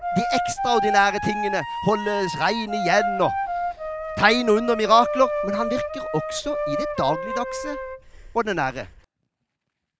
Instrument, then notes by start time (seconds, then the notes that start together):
flute
0.00 F5
0.56 G5
1.07 G#5
1.59 A#5
2.67 F5
3.21 G5
3.46 F5
3.76 D#5
4.83 D5
5.87 D#5
6.43 D5
6.94 C5